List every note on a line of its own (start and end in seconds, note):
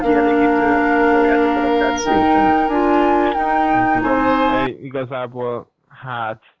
0.00 2.02 A#3
0.00 2.02 D4
0.00 4.02 A#4
0.00 2.00 F5
2.03 2.70 D#4
2.03 2.68 D#4
2.03 2.67 G5
2.67 3.34 D4
2.67 3.34 F4
2.67 3.33 G#5
3.33 4.67 D#4
3.33 4.02 D#4
3.33 4.00 G5
4.02 4.67 C4
4.02 4.67 C5
4.02 4.67 G#5